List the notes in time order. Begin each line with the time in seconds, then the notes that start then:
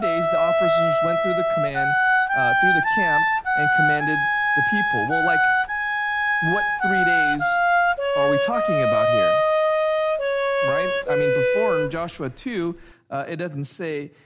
0.00 E5
1.73 F#5
2.27 G5
2.83 A5
3.44 F#5
3.99 G#5
5.09 F#5
5.67 G#5
6.79 F#5
7.38 F5
7.97 C#5
8.51 D#5
10.19 C#5
11.06 B4